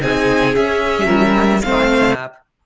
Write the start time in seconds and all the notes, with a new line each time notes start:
0.00 C4 D#4 G#4 G#5
0.53 C#4 E5
1.05 G3 A#4
1.61 A3 C4 C5 F5